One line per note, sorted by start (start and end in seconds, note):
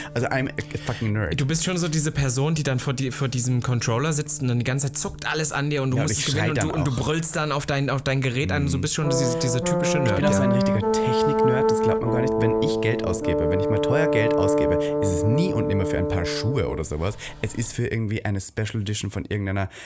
0.00 9.00 D3
9.02 9.60 E3
9.60 10.20 F3
10.20 10.80 G3
10.80 12.00 A3
12.02 13.20 A2
13.20 16.80 D3